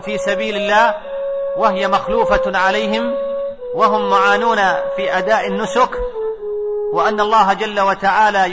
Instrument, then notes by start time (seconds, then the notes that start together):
horn
0.00 C#5
0.49 D#5
1.01 C#5
2.03 C5
2.53 C#5
3.58 B4
4.59 C#5
5.39 B4
5.62 C#5
5.90 B4
6.12 A4
6.37 G#4